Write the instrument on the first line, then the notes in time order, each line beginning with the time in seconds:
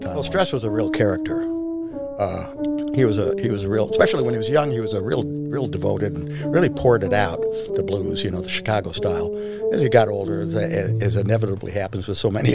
tuba
0.00 C#4
0.66 D#4
1.27 E4
1.92 C#4
2.56 D4
3.20 G3
3.88 A3
5.11 D3
6.42 D4
6.72 C#4
7.04 B3
7.35 A3
7.67 G3
8.31 F#3
8.95 G#3
9.59 A3
10.22 E3
10.85 A2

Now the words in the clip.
time? Well, like? Stress was a real character. Uh, he was a he was a real, especially when he was young. He was a real real devoted and really poured it out the blues, you know, the Chicago style. As he got older, as, as inevitably happens with so many